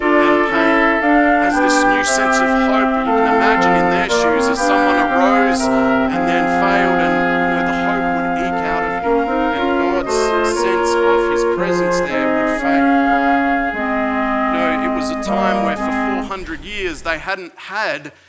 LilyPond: <<
  \new Staff \with { instrumentName = "flute" } { \time 4/4 \tempo 4 = 118 d''4 e''4 f''4 g''4 | e''2 f''2 | d''8 cis''8 f''2 e''4 | f''1~ |
f''2.~ f''8. dis''16~ | dis''8. cis''2 c''4 dis''16~ | dis''8. f''2~ f''16 dis''4~ | dis''1 | }
  \new Staff \with { instrumentName = "oboe" } { \time 4/4 a'2. g'4~ | g'2 a'2 | f'4 g'4. gis'8 ais'4 | gis'1~ |
gis'8. a'4 ais'2 c''16~ | c''8. ais'2 gis'4~ gis'16~ | gis'1~ | gis'2 ais'4 gis'4 | }
  \new Staff \with { instrumentName = "clarinet" } { \time 4/4 f'4 e'4 d'2 | c'1 | ais8 c'8 d'4 c'2~ | c'1~ |
c'4.~ c'16 cis'8 dis'8 f'4 fis'16~ | fis'16 f'2.~ f'8 dis'16~ | dis'8. cis'2~ cis'16 c'4~ | c'2 ais4 c'4 | }
  \new Staff \with { instrumentName = "bassoon" } { \time 4/4 d'4 cis'4 d'4 b4 | c'2 a4 f4 | ais4 b4 c'4 c4 | f1~ |
f4.~ f16 ais8 c'8 cis'4 a16~ | a8. ais2 f4 c'16~ | c'8. cis'4 cis4~ cis16 gis4~ | gis2 g4 gis4 | }
>>